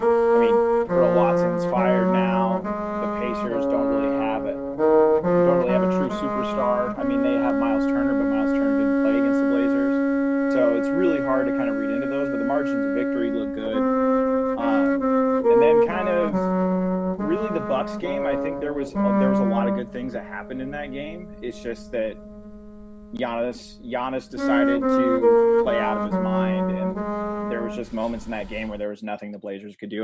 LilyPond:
\new Staff \with { instrumentName = "bassoon" } { \time 4/4 \tempo 4 = 69 ais4 f4 fis4 gis4 | cis4. dis8 f8 fis8 gis4 | cis'1~ | cis'2.~ cis'8. c'16~ |
c'8. cis'8 c'8 ais8 gis8 fis4 gis16~ | gis8. cis4 g4 gis4~ gis16~ | gis1 | cis'8 c'8 ais8 gis8 fis4 gis4 | }